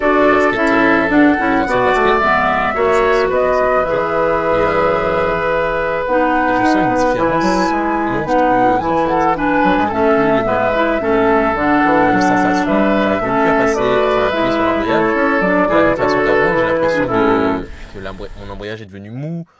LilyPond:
<<
  \new Staff \with { instrumentName = "flute" } { \time 4/4 \tempo 4 = 109 d''4 e''4 fis''2 | e''2 dis''4 e''4~ | e''2. fis''4~ | fis''4 gis''2 fis''4 |
gis''8 fis''8 gis''4 e''2~ | e''4 fis''2 e''4~ | e''4 d''4 e''4 cis''4 | d''4 cis''8 b'4. a'4 | }
  \new Staff \with { instrumentName = "oboe" } { \time 4/4 a'2. d''4~ | d''4 cis''4 b'2~ | b'1~ | b'1~ |
b'8 a'8 b'4 a'4 b'4 | a'2. b'4 | a'4 b'2 a'4~ | a'8 gis'8 a'4. gis'8 e'4 | }
  \new Staff \with { instrumentName = "clarinet" } { \time 4/4 fis'4 e'4 d'8 e'8 fis'4 | b4 fis'2 gis'4~ | gis'2. dis'4~ | dis'4 e'2 dis'4 |
e'4 d'4 cis'4 b8 e'8 | cis'4 d'2. | cis'4 fis'4 e'2 | d'8 e'8 fis'4 e'8. d'16 cis'4 | }
  \new Staff \with { instrumentName = "bassoon" } { \time 4/4 d'4 cis'4 d'8 cis'8 b8 a8 | gis4 ais4 b4 e4~ | e2. b4 | dis'8 b8 e8 fis8 gis4 b4 |
e4. fis16 gis16 a4 gis4 | a4 d8 e8 fis4 g4 | a2 gis4 a8 cis'8 | fis8 e8 d4 e4 a,4 | }
>>